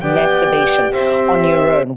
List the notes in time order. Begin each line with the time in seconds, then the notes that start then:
0.00 B3 G4 D5 G5
0.92 C4 C5 E5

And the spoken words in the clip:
Mm. Masturbation on your own.